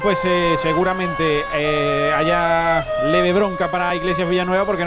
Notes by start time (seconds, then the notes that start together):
0.00 C5
0.80 C#5
1.62 D#5
2.43 E5
2.85 D#5
3.27 C#5